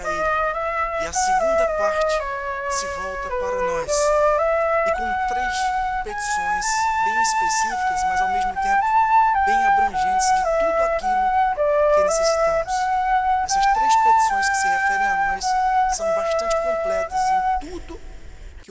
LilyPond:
\new Staff \with { instrumentName = "flute" } { \time 4/4 \tempo 4 = 109 dis''4 e''4 fis''8 e''8 dis''4 | cis''2 b'4 d''4 | e''4 fis''2 gis''4 | a''2 fis''4. g''8 |
a''4 g''4 fis''4 e''4 | fis''4 d''4 e''4 fis''4~ | fis''8 g''8 a''4 g''2 | fis''4 e''2 fis''4 | }